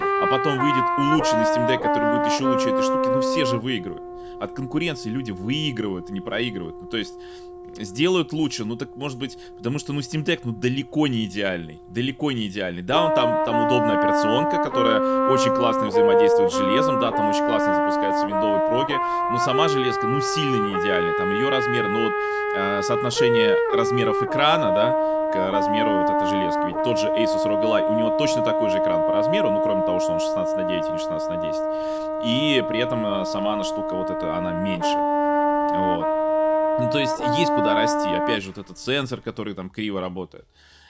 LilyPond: \new Staff \with { instrumentName = "trombone" } { \time 4/4 \tempo 4 = 50 g'8 f'8 dis'8 d'8 c'4 f'4~ | f'1~ | f'2~ f'8. dis'8 d'8.~ | d'16 c'4 ais8 c'8 d'4 dis'8 f'16~ |
f'16 g'4 gis'2 ais'8 g'16~ | g'16 dis'4 d'4 dis'4.~ dis'16~ | dis'1~ | dis'4 d'4 dis'4 d'4 | }